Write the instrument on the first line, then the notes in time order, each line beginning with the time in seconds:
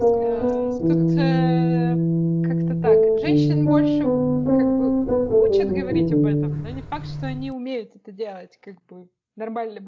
tuba
0.00 A#3
0.40 B3
0.80 E3
2.84 A3
3.24 D3
3.65 D4
4.03 B3
4.45 C4
5.08 B3
5.30 A3
5.49 G3
5.68 F#3
5.91 E3
6.09 D3